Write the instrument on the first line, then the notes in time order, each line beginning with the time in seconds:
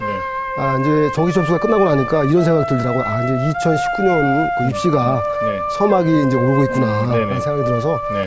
flute
0.00 C5
1.16 D5
2.35 E5
3.53 F5
4.71 D5
5.88 C5
7.08 D5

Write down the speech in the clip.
네. 아, 이제 정시 접수가 끝나고 나니까 이런 생각이 들더라고요. 아, 이제 2019년 그 입시가 네. 서막이 이제 오르고 있구나. 음, 네네. 하는 생각이 들어서 네.